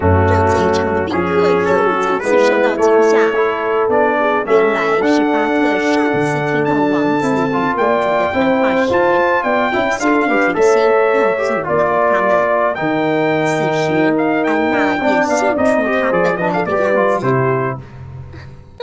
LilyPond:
<<
  \new Staff \with { instrumentName = "trumpet" } { \time 4/4 \tempo 4 = 108 fis'2 gis'4 a'4 | b'4 cis''2 d''4 | e''4 fis''2. | a''2 g''2 |
a''4 g''4 f''4 e''4~ | e''4 d''2 g''4~ | g''4. f''8 g''4. f''8 | dis''4 d''8 dis''16 f''16 d''4 c''4 | }
  \new Staff \with { instrumentName = "horn" } { \time 4/4 cis'2 gis'4. fis'8 | e'2 a'4. gis'8 | a'1~ | a'2 d''4 c''4~ |
c''4 d''8 e''8 a'8 b'8 cis''4~ | cis''4 d''2 ais'4~ | ais'2. d''4~ | d''8 c''4 b'16 a'16 b'4 g'4 | }
  \new Staff \with { instrumentName = "trombone" } { \time 4/4 a2 cis'2 | b4 a4 e'4 d'4 | cis'4 d'2.~ | d'4 e'8 f'4. e'4 |
f'4. e'8 f'8 g'8 a'4~ | a'8 g'8 f'2 dis'4~ | dis'2. d'4 | dis'8 g'8 gis'8 d'8 g'8 f'8 e'4 | }
  \new Staff \with { instrumentName = "tuba" } { \time 4/4 fis,4 fis4 f4 fis4 | gis4 a2 b4 | a4 d'2 d4 | d'4 c'4 ais4 c'4 |
f'4 b8 cis'8 d'4 a4~ | a4 ais2 dis4~ | dis4 dis'4. d'8 c'8 b8 | c'4 f4 g4 c4 | }
>>